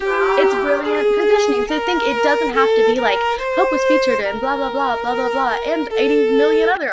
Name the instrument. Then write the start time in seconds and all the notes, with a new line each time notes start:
violin
0.00 G4
0.84 G#4
1.68 A#4
2.53 A4
2.96 A#4
3.38 C5
4.23 A#4
5.89 A4